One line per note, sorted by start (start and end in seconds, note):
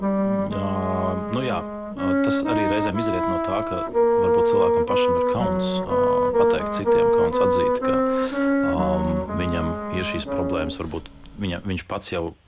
0.00 0.49 G3
0.49 1.95 G#3
1.95 2.43 C#4
2.43 2.92 D#4
2.93 3.90 E4
3.93 4.85 A#3
4.85 5.34 B3
5.38 5.86 F#3
5.87 6.32 B3
6.32 6.56 A#3
6.57 6.81 G#3
6.84 7.30 A#3
7.30 7.78 B3
7.80 8.29 C4
8.31 8.76 C#4
8.76 9.25 F#3
9.26 10.23 G#3
10.23 10.72 C#3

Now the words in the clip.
nu jā, tas arī reizēm izriet no tā, ka varbūt cilvēkam pašam ir kauns pateikt citiem, kauns atzīt, ka um, viņam ir šīs problēmas. Varbūt viņa, viņš pats jau